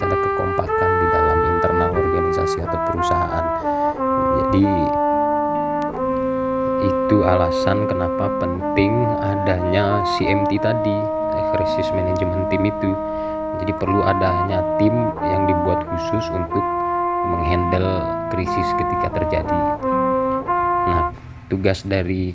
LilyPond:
\new Staff \with { instrumentName = "trombone" } { \time 4/4 \tempo 4 = 91 g'4 a'2 g'4 | e'8 f'8 e'8 d'8 c'4 d'4~ | d'4 c'2.~ | c'4 d'4. dis'8 f'8 d'8 |
dis'1~ | dis'4 f'4 dis'4 d'4 | e'4 f'2 e'4 | f'4 dis'8 d'8 c'4 f'4 | }